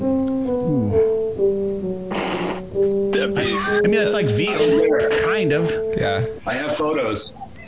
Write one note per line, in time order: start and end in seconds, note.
0.00 0.45 C4
0.45 0.90 B3
0.90 1.35 A3
1.37 1.81 G3
1.81 2.71 F#3
2.73 3.64 G3
3.65 4.54 G#3
4.54 6.36 A3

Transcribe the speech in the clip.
Ooh. That'd be, I mean, that's like veal, kind of. Yeah. I have photos.